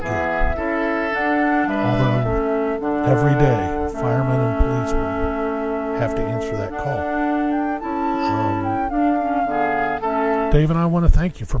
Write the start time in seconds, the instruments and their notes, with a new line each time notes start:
0.00 bassoon E3, clarinet B3, oboe G#4, flute E5
0.55 bassoon C#4, clarinet E4, oboe A4
1.10 clarinet D4, bassoon D4, flute F#5
1.66 bassoon G3, oboe B4, flute E5
2.23 bassoon A3, clarinet C#4, oboe A4
2.79 bassoon D3, clarinet D4, flute F#5
3.91 bassoon A3, clarinet C#4, flute E5
6.68 clarinet D4, bassoon D4, flute F#5
7.51 flute G5
7.79 bassoon C#4, clarinet E4, flute A5
8.63 flute G5
8.89 clarinet D4, bassoon D4, flute F5
9.20 clarinet C#4
9.44 bassoon D3, clarinet B3, oboe G#4
10.00 bassoon A3, clarinet C#4, oboe A4, flute E5